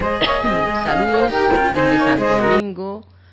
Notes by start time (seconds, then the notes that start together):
0.00 G#3 G#4 C5 D#5
0.22 A#3 C#5
0.43 C4 D#5
0.65 G#3
0.87 C#4 F5
1.08 A#3 C#5
1.19 C5
1.28 D#4 G4 A#4 G5
1.54 C#4 F4
1.73 C4 D#4 C5 G#5
1.96 A#3 C#5
2.17 G#3 G#4 C5 D#5
2.39 F#4 A#4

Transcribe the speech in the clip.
Saludos desde Santo Domingo,